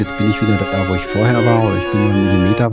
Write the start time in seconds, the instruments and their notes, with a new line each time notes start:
0.00 cello C#4, viola G#4, violin C#5 F5
1.04 cello D#4, viola F#4, violin F#5
1.32 violin C5
1.58 cello C#4, viola F4, violin C#5 G#5
1.85 cello B3
2.10 cello A#3, violin D5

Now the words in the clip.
Jetzt bin ich wieder da, wo ich vorher war oder ich bin nur einen Millimeter